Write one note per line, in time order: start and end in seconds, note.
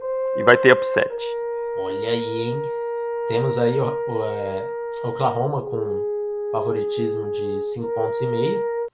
0.00 1.10 C5
1.10 5.54 A#4
5.60 7.79 G#4
7.79 8.88 A#4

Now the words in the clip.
E vai ter upset. Olha aí, hein? Temos aí o, o é, Oklahoma com favoritismo de 5 pontos e meio.